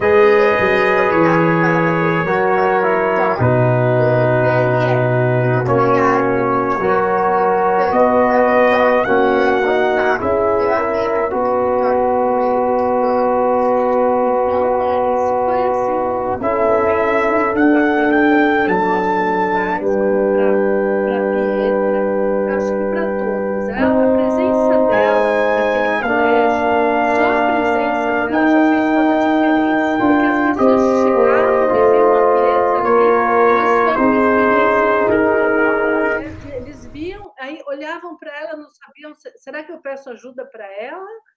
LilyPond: <<
  \new Staff \with { instrumentName = "trumpet" } { \time 4/4 \tempo 4 = 53 dis''4 cis''2 b'4~ | b'4 cis''2 dis''4 | fis''4 e''4 dis''2~ | dis''2~ dis''8 e''4 fis''8 |
g''8 a''4 g''2~ g''8~ | g''2 gis''4 f''4~ | f''4 g''2 dis''4~ | dis''4 cis''4 c''4 ais'4 | }
  \new Staff \with { instrumentName = "horn" } { \time 4/4 b'2 ais'4 fis'4~ | fis'2 ais'4 b'4 | fis'4 gis'8 ais'8 b'2~ | b'2~ b'8 a'4.~ |
a'4. b'2~ b'8~ | b'4 c''2 ais'4~ | ais'2. c''4~ | c''4 ais'4 gis'2 | }
  \new Staff \with { instrumentName = "trombone" } { \time 4/4 gis'2 fis'8 e'8 dis'4~ | dis'4 cis'4 fis'2 | cis'8 dis'8 e'4 fis'2~ | fis'2~ fis'8 e'4 d'8~ |
d'1~ | d'4 dis'2 d'4~ | d'4 dis'4. f'8 g'4 | f'2 dis'2 | }
  \new Staff \with { instrumentName = "tuba" } { \time 4/4 gis8 fis8 e4 fis4 b,4~ | b,4 ais4 fis4 b4 | ais4 cis'4 b2~ | b2~ b8 cis'4 d'8~ |
d'8 fis4 g2~ g8~ | g4 c'4 gis4 ais4~ | ais4 dis'4. d'8 c'8 ais8 | a4 ais4 c'8 cis'8 dis'4 | }
>>